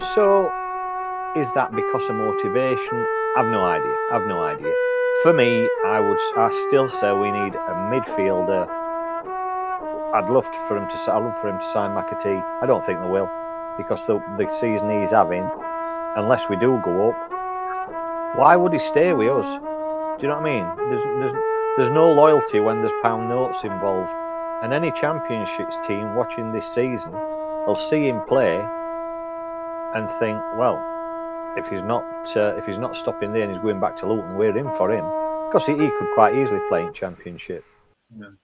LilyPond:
\new Staff \with { instrumentName = "trombone" } { \time 4/4 \tempo 4 = 52 fis'4. g'4 a'4. | b'4 a'8 g'8 fis'8 e'8 dis'8 e'8 | fis'8 dis'8 e'2.~ | e'8 dis'4 e'4. fis'8 e'8 |
dis'8 cis'8 dis'8 e'8 gis'8 a'4 gis'8 | fis'8 e'2. dis'8~ | dis'8 e'2.~ e'8~ | e'2 dis'4 gis'4 | }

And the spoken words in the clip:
So is that because of motivation? I've no idea. I've no idea. For me, I would I still say we need a midfielder. I'd love for him to I'd love for him to sign McAtee. I don't think they will because the the season he's having, unless we do go up, why would he stay with us? Do you know what I mean? There's there's there's no loyalty when there's pound notes involved. And any championships team watching this season will see him play and think, well, if he's not uh, if he's not stopping there and he's going back to Luton, we're in for him because he, he could quite easily play in Championship. Yeah.